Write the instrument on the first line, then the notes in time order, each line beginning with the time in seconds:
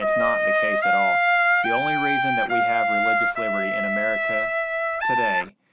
trumpet
0.00 D#5
0.81 F5
1.63 G5
2.49 F5
3.35 E5
5.00 A5